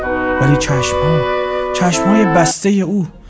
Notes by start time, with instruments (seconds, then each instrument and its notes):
0.00 bassoon B2, clarinet D#4, oboe F#4, flute B4
0.63 bassoon B3, clarinet F#4, oboe B4, flute D5
1.89 bassoon C4, clarinet E4, oboe A4, flute E5
2.23 flute F#5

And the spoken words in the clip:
ولی چشم ها چشم های بسته او